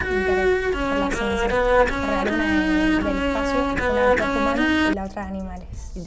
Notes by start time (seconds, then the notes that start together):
0.00 F#4
0.73 C#4
1.14 A#3
1.50 B3
1.89 C#4
2.29 D#4
3.01 C#4
3.78 B3
4.20 C#4
4.56 D#4